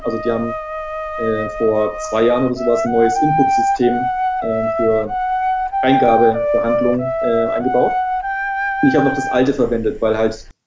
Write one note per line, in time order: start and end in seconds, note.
0.00 2.53 D#5
2.55 2.86 E5
2.86 3.14 F#5
3.14 3.78 G5
3.80 4.41 F#5
4.41 5.04 E5
5.06 5.69 F#5
5.70 6.33 G5
6.33 6.96 D5
6.97 7.59 E5
7.59 8.22 F#5
8.22 9.48 G5